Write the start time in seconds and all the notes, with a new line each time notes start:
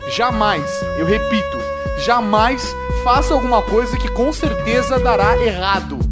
0.00 C#5
2.17 B4
4.39 C#5
4.94 B4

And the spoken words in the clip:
Jamais, eu repito, jamais faça alguma coisa que com certeza dará errado.